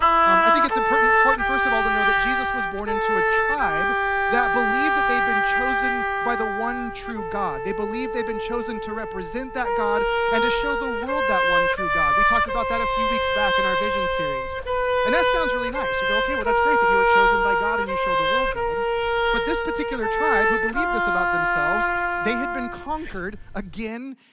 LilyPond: \new Staff \with { instrumentName = "oboe" } { \time 4/4 \tempo 4 = 84 e'4 a'4 g'2 | a'4 g'2.~ | g'2 a'2~ | a'4. ais'2 c''8~ |
c''8 d''4 c''2~ c''8~ | c''8 b'4. c''4 ais'4~ | ais'4 c''4 ais'2 | a'4 f'2. | }